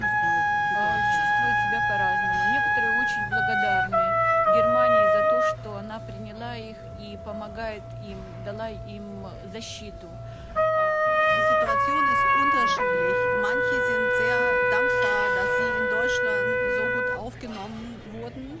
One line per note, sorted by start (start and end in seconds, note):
0.00 3.31 G#5
3.31 3.86 F#5
3.91 4.45 E5
4.45 5.56 D#5
5.56 10.55 E5
10.55 11.66 D#5
11.67 12.78 C#5
12.78 17.22 B4